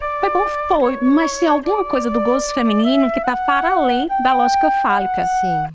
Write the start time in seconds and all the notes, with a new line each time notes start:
0.00 D5
0.81 C#5
1.64 D5
2.83 E5
3.23 F#5
4.08 G5
4.86 F#5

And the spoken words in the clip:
foi bom, foi, mas tem alguma coisa do gozo feminino que está para além da lógica fálica. Sim.